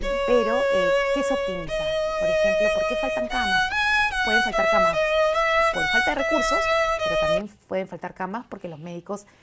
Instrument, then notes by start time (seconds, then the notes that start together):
violin
0.02 C#5
1.68 D#5
3.29 F#5
3.70 G#5
4.11 F#5
4.52 E5
4.93 D#5
5.34 E5
5.73 F#5
6.18 E5
6.98 D#5